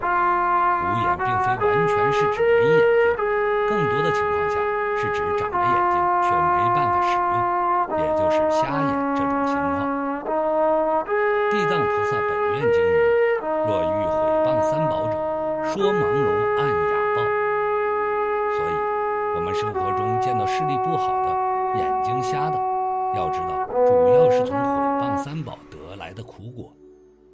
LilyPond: \new Staff \with { instrumentName = "trombone" } { \time 4/4 \tempo 4 = 76 f'4. fis'8 gis'4 ais'4 | gis'2. f'4~ | f'2 dis'4 cis'4~ | cis'4 dis'4 gis'2 |
ais'4 dis'2. | gis'1~ | gis'4 fis'2.~ | fis'2 b4 cis'4 | }